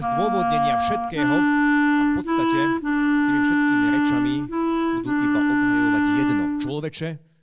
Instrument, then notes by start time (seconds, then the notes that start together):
clarinet
0.01 A#3
1.14 D4
2.24 E4
2.81 D4
4.48 E4
5.03 D4